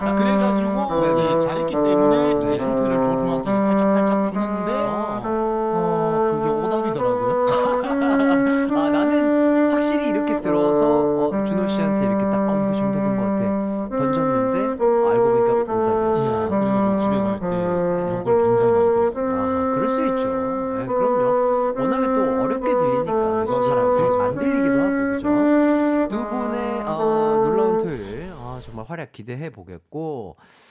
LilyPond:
\new Staff \with { instrumentName = "bassoon" } { \time 4/4 \tempo 4 = 69 g4 e4 d4 c4 | g4 gis4 a2 | b4 cis'4 d'2 | d4 g2. |
c'4 ais4 a4 g4 | f4 ais4 c'2 | b4 c'4 b8 a8 b4 | cis'4 d'4 gis4 a4 | }